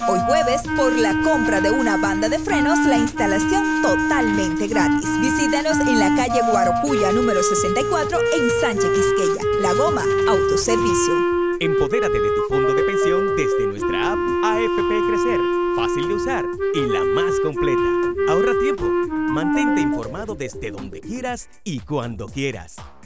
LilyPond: \new Staff \with { instrumentName = "clarinet" } { \time 4/4 \tempo 4 = 96 ais4 dis'2. | d'4 dis'2~ dis'8 d'8 | dis'4 d'4 ais4 gis'4~ | gis'4 ais'4 g'4 gis'4 |
g'4 f'4. g'8 gis'4 | g'2 f'2~ | f'2~ f'8 g'16 gis'16 g'4 | f'4 g'4 f'8 dis'8 d'4 | }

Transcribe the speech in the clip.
Hoy jueves, por la compra de una banda de frenos, la instalación totalmente gratis. Visítanos en la calle Guarocuya número 64 en Sánchez Quisqueya. La Goma Autoservicio. Empodérate de tu fondo de pensión desde nuestra app AFP Crecer. Fácil de usar y la más completa. Ahorra tiempo. Mantente informado desde donde quieras y cuando quieras.